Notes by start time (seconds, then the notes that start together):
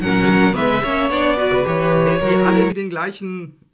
0.00 F#3 C#4 A#4 F#5
0.52 G#3 B3 B4 E5
0.82 A#3 C#4 C#5
1.09 B3 D4 D5
1.37 F#4 B4
1.64 E3 G4 C#5
2.20 F#3 F#4 A#4
2.45 E4